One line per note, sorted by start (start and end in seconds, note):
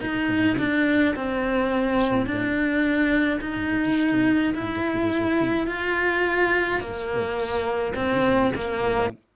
0.00 0.57 D#4
0.58 1.14 D4
1.15 2.26 C4
2.26 3.39 D4
3.40 4.53 D#4
4.54 5.67 E4
5.67 6.80 F4
6.80 7.93 A#3
7.95 8.52 C4
8.55 9.10 A#3